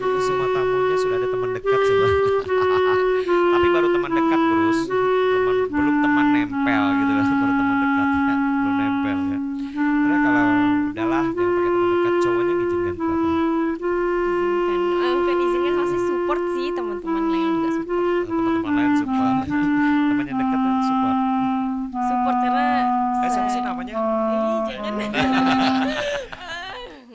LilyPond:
\new Staff \with { instrumentName = "clarinet" } { \time 4/4 \tempo 4 = 74 fis'2 g'4 fis'4 | f'4 e'4 fis'4 d'4 | cis'1 | d'4. e'8 f'2 |
e'4 f'2.~ | f'4 e'4 f'8 e'8 d'8 c'8 | d'4 c'2 b4~ | b4. a4 gis8 c'4 | }